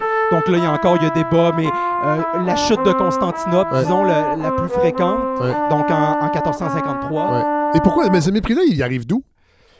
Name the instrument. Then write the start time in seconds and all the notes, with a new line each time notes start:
trombone
0.00 A4
0.55 E4
1.64 F4
2.17 E4
2.46 D4
2.75 C4
3.31 E4
3.84 D4
4.41 C4
4.68 B3
4.92 C4
5.51 D4
6.59 C#4
7.14 D4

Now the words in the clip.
Donc là, il y a encore il y a débat, mais euh, la chute de Constantinople, Ouais. disons, le- la plus fréquente, Ouais. donc en, en 1453. Ouais. Et pourquoi Mais ce mépris-là, il arrive d'où?